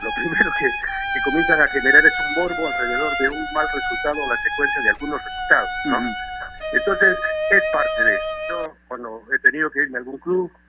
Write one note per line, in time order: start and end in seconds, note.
0.00 0.82 G#5
0.86 1.66 G5
1.66 2.47 F#5
2.47 3.29 F5
3.31 4.13 F#5
4.13 4.95 G#5
5.00 6.60 F#5
6.60 8.66 D#5